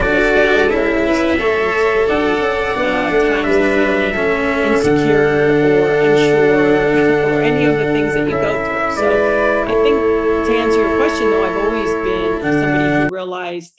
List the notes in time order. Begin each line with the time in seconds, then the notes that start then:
0.00 D4 F#4 A4 D5
0.69 C#4 E4 E5
1.03 B4
1.37 A3 A4 C#5
2.06 D4 D5 F#5
2.40 C#4
2.75 B3 D4
3.10 A3
3.32 C#5
3.43 G3 B4 E5
4.12 A3 C#4 A4
4.82 D3 D4 F#5
7.58 D4
8.29 C#4 E4 E5
8.95 G#3 B4 D5
9.66 A3 A4 C#5
12.41 D3 D4 F#5